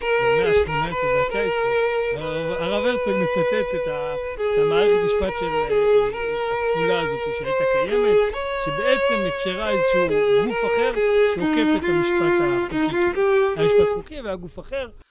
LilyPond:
\new Staff \with { instrumentName = "violin" } { \time 4/4 \tempo 4 = 137 ais'4 gis'8 ais'8 b'4 ais'4~ | ais'4 b'2.~ | b'2 gis'2 | ais'4 gis'4 ais'2~ |
ais'4 c''4 gis'4 cis''4~ | cis''2 c''4 gis'4 | ais'4 gis'4 dis'4 f'4~ | f'4 dis'8 f'8 g'4 gis'4 | }